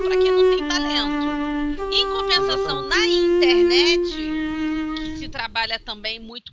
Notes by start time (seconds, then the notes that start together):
0.00 F#4
0.58 D4
1.77 G4
2.93 F4
4.10 D#4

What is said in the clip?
para quem não tem talento. Em compensação, Exatamente. na internet, que se trabalha também muito